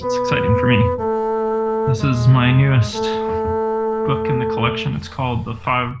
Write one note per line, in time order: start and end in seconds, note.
0.00 0.97 B3
0.97 1.95 A3
1.98 2.92 G#3
2.92 4.89 A3